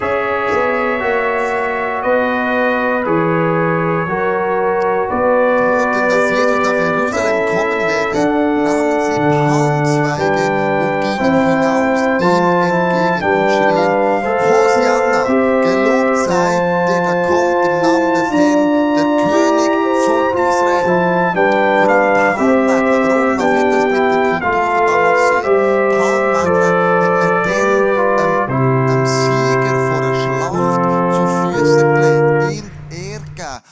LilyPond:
<<
  \new Staff \with { instrumentName = "trumpet" } { \time 4/4 \tempo 4 = 59 e''2 dis''4 cis''4~ | cis''4 d''2 e''4 | fis''2 g''2 | a''4 g''8 f''4. e''4 |
a''2 ais''2 | a''4 g''8 f''8 e''4 g''4 | f''4 e''4 d''2 | c''2 a'4 ais'4 | }
  \new Staff \with { instrumentName = "horn" } { \time 4/4 cis''2 b'2 | ais'4 b'2 a'4~ | a'2 b'4 c''4~ | c''4 b'4 c''2~ |
c''2 d''4. c''8~ | c''4 b'4 c''4 g'4 | a'8 b'8 c''2 b'4 | g'2 f'2 | }
  \new Staff \with { instrumentName = "trombone" } { \time 4/4 gis'4 fis'2 gis'4 | fis'2 g'4 e'4 | d'2. e'4 | f'8 e'8 d'4 a'4 g'4 |
f'2. g'4 | f'8 e'8 d'4 g'4 d'8 e'8 | f'4 g'4 a'4 g'8 f'8 | e'2 c'4 ais4 | }
  \new Staff \with { instrumentName = "tuba" } { \time 4/4 cis'8 b8 ais4 b4 e4 | fis4 b2 cis'4 | d'4 d4 g4 c'4 | f4 g4 a8 b8 c'4 |
f4 f'8 e'8 d'4 e'4 | f'8 f8 g4 c'4 b4 | a4 g4 f4 g4 | c2 f4 d4 | }
>>